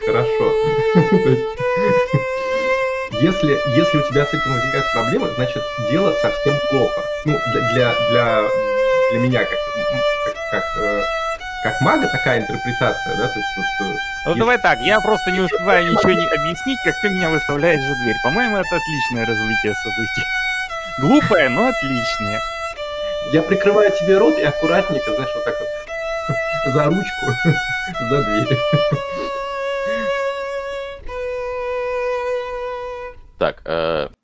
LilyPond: \new Staff \with { instrumentName = "violin" } { \time 4/4 \tempo 4 = 58 a'4. b'8 c''4 d''4 | e''4 d''2 e''8 d''8 | c''4 d''4 e''4 fis''4 | g''2 fis''4 e''4 |
fis''4 g''4 a''8 g''8 fis''4 | e''2 d''2~ | d''4 e''4 fis''4 e''8 d''8 | cis''2 b'2 | }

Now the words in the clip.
хорошо. То есть, если, если у тебя с этим возникают проблемы, значит, дело совсем плохо. Ну, для, для, для, меня, как, как, как, э, как мага, такая интерпретация, да, то есть вот... э, Ну, Если- давай так, я просто не успеваю ничего не объяснить, как ты меня выставляешь за дверь. По-моему, это отличное развитие событий. Глупое, но отличное. Я прикрываю тебе рот и аккуратненько, знаешь, вот так вот за ручку, за дверь. Так, э,